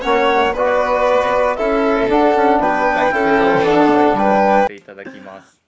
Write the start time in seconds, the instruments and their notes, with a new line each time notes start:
0.00 bassoon A#3, trombone C#4, violin C#5, flute F#5
0.53 bassoon B3, trombone F#4, violin B4, flute D5
1.55 bassoon C#4, trombone E4, violin A4, flute E5
2.08 bassoon D4, trombone D4, flute F#5
2.35 bassoon C#4
2.59 bassoon B3, violin B4, flute G5
3.10 bassoon C#4, trombone E4, violin A4
3.63 trombone D4, bassoon D4, flute F#5
4.14 bassoon G3, violin B4, flute G5